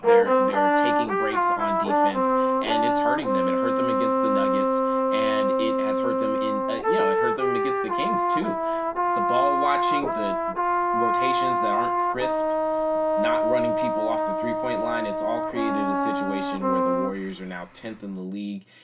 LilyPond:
\new Staff \with { instrumentName = "trombone" } { \time 4/4 \tempo 4 = 112 ais8 c'8 d'4 g'8 f'8 e'8 d'8 | c'4 d'4 c'2~ | c'1~ | c'8. a'4 g'4 f'4 e'16~ |
e'8. f'2 e'4 f'16~ | f'2~ f'8. dis'4~ dis'16~ | dis'1~ | dis'4 cis'2 c'4 | }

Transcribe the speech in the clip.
They're they're taking breaks on defense, and it's hurting them. It hurt them against the Nuggets, and it has hurt them in uh, you know it hurt them against the Kings too. The ball watching, the rotations that aren't crisp, not running people off the three point line. It's all created a situation where the Warriors are now 10th in the league